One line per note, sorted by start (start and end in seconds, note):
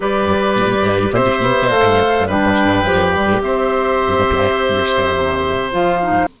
0.00 1.13 G3
0.00 1.70 G4
0.00 1.14 B4
0.00 1.12 D5
1.12 1.41 C4
1.12 2.27 C5
1.12 1.69 E5
1.41 1.69 B3
1.69 2.26 A3
1.69 2.27 A4
1.69 2.28 F5
2.27 2.84 G3
2.27 2.85 D4
2.27 3.41 B4
2.27 3.42 G5
2.84 3.13 F3
2.84 5.71 G4
3.15 3.41 G3
3.41 5.13 C4
3.41 6.27 C5
3.41 5.70 E5
5.15 5.72 C3
5.71 6.27 F3
5.71 5.99 F4
5.71 6.27 F5
6.01 6.27 D#4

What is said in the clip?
je hebt in- eh, Juventus Inter en je hebt eh, Barcelona Real Madrid. Dus dan heb je eigenlijk vier schermen nodig. Hm.